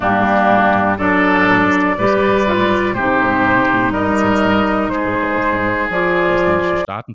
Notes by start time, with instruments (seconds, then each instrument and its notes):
0.00 bassoon G3, clarinet A#3, oboe D4, flute G4
0.97 bassoon F#3, clarinet D4, oboe A4, flute D5
1.98 bassoon G3, clarinet G4, oboe B4
2.46 clarinet F4
2.94 bassoon C3, clarinet D#4, oboe G4, flute C5
3.91 bassoon G3, oboe A#4, flute D#5
4.89 bassoon G#3, oboe G#4, flute C5
5.89 bassoon F3, clarinet F4, flute D5